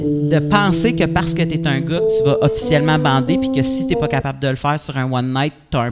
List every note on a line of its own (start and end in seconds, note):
0.00 0.64 D3
0.64 1.94 E3
1.95 2.60 A3
2.61 3.26 B3
3.26 3.91 C4
3.91 4.22 A#3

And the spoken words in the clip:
de penser que parce que tu es un gars que tu vas officiellement bander puis que si tu pas capable de le faire sur un one night, tu as un